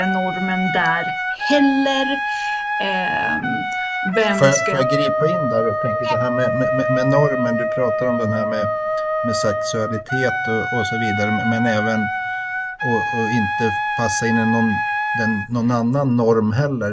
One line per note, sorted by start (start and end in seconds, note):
0.00 1.36 F#5
1.38 3.42 G#5
3.42 4.10 F#5
4.12 4.78 E5
4.78 10.07 D#5
10.08 12.78 F#5
12.78 15.51 G#5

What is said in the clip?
är normen där heller? Um, vem får, jag, ska får jag gripa in där och tänka så här med, med, med, normen, du pratar om den här med, med sexualitet och, och så vidare, men även och, och inte passa in i någon den, någon annan norm heller.